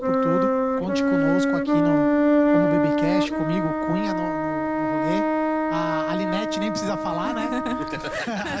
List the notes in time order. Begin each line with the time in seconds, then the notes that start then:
0.00 C4
0.86 C#4
1.66 D4
3.29 D#4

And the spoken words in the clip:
por tudo. Conte conosco aqui no como BBcast, comigo, Cunha no, no, no rolê. A, a Linete nem precisa falar, né? a,